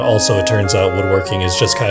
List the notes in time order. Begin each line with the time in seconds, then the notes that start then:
0.00 C4 D#4 D#5 G#5
0.61 C#4 G#4 C#5 F5
1.24 F#3 F#4 A#5
1.57 F4